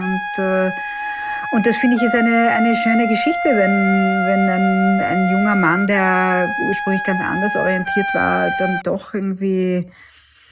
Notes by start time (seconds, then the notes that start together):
0.00 G#5
1.96 F5
5.91 G#5
7.86 G5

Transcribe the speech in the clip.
Und, äh, und das finde ich ist eine, eine schöne Geschichte, wenn, wenn ein, ein junger Mann, der ursprünglich ganz anders orientiert war, dann doch irgendwie